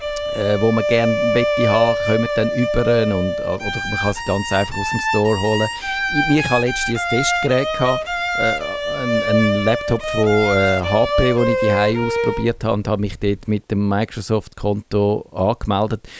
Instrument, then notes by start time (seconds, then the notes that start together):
violin
0.00 D5
3.58 G5
4.14 A#5
4.71 A5
5.24 A#5
5.81 G5
6.36 G#5
6.65 G5
6.94 F5
7.48 D#5
8.06 F5
8.59 D5
10.00 D#5
10.26 F5
10.83 D5
11.37 C5
11.94 A#4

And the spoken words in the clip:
äh, wo man gerne wette haben, kommen dann über und, oder man kann sie ganz einfach aus dem Store holen. Ich, ich hatte letztens ein Testgerät, gehabt, äh, ein, ein, Laptop von äh, HP, den ich die ausprobiert habe und habe mich dort mit dem Microsoft-Konto angemeldet.